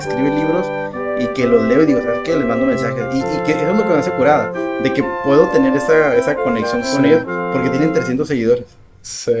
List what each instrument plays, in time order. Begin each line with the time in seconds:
0.00 tuba G3, trombone D4, horn B4, trumpet G5
0.92 tuba B3, trombone G4, trumpet D5, horn D5
1.38 tuba C4, horn C5, trumpet E5
1.84 tuba B3, horn D5, trumpet D5
2.26 tuba C4, horn C5, trumpet E5
2.73 tuba C3
2.98 trumpet F5
3.19 tuba F3, trombone A4
4.53 tuba E4, trombone G4, trumpet G5
4.98 trombone F4, tuba F4, trumpet A5
5.24 tuba E4
5.47 tuba D4, horn D5
5.69 tuba C4
5.90 tuba A#3, trumpet G5
6.11 tuba C4, trombone E4, horn C5
6.34 tuba A3, trombone F4, trumpet F5
6.58 tuba A#3, horn D5, trumpet G5
6.80 tuba C4, trombone E4, horn C5
7.02 horn A#4
7.23 tuba F3, trombone C4, horn A4, trumpet F5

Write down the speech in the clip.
escribe libros y que los leo y digo, ¿sabes qué? Les mando mensajes. Y, y que eso es lo que me hace curada, de que puedo tener esa, esa conexión con Sí. ellos porque tienen 300 seguidores. Sí.